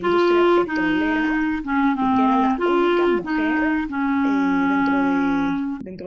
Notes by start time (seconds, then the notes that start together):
0.02 F4
0.66 D#4
1.64 C#4
1.95 C4
2.58 F4
3.23 D#4
3.88 C#4